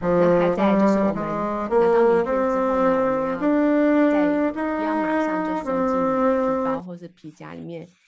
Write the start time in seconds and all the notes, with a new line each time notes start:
0.01 F3
0.57 G3
1.14 G#3
1.69 A#3
2.24 C4
3.40 D4
4.55 D#4
5.64 C4